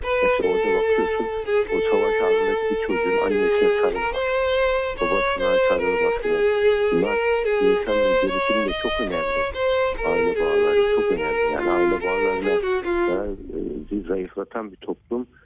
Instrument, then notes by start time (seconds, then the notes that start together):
violin
0.03 B4
0.41 A4
1.45 G#4
1.68 A4
2.89 A#4
3.30 G#4
3.94 A#4
4.12 C5
4.97 C#5
5.38 C5
5.78 A#4
6.22 G#4
7.03 A#4
7.44 G#4
7.87 C5
8.27 C#5
8.68 D#5
9.11 C#5
9.54 C5
9.97 A#4
10.35 G#4
11.16 A#4
11.59 F4
12.00 A#4
12.43 G#4
12.62 F#4
12.84 F4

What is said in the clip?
mesela orada bakıyorsun o savaş anındaki bir çocuğun annesine sarılmasını, babasına sarılmasını bunlar insanın gelişiminde çok önemli. Aile bağları çok önemli. Yani aile bağlarına e, zayıflatan bir toplum